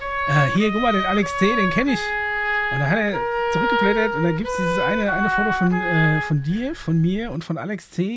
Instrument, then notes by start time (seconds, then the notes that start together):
oboe
0.00 C#5
0.59 D#5
1.21 C#5
1.86 G#4
3.12 A#4
4.44 B4
5.06 F#4
5.71 G#4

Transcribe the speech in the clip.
äh, hier, guck mal, den Alex C., den kenne ich. Und dann hat er zurückgeblättert und dann gibt es dieses eine, eine Foto von, äh, von dir, von mir und von Alex C.